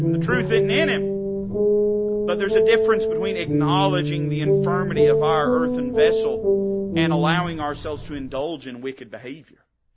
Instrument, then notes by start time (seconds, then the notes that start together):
tuba
0.00 E3
0.29 F#3
0.49 G3
1.53 G#3
2.48 A3
3.46 D3
4.44 G3
4.95 A3
5.44 B3
5.93 A3
6.42 G3
6.92 E3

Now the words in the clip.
and the truth isn't in him. But there's a difference between acknowledging the infirmity of our earthen vessel and allowing ourselves to indulge in wicked behavior.